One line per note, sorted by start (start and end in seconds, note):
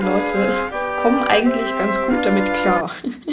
0.00 0.34 D4
0.00 0.68 G#4
0.00 0.34 B4
0.00 0.71 F5
0.34 0.69 C4
0.34 0.69 C5
0.68 1.42 B3
0.68 2.09 G4
0.68 1.41 D5
0.68 1.42 G5
1.44 2.12 C4
1.44 2.11 C5
1.44 2.09 E5
2.09 2.81 D4
2.09 2.81 F4
2.09 2.81 B4
2.09 2.80 F5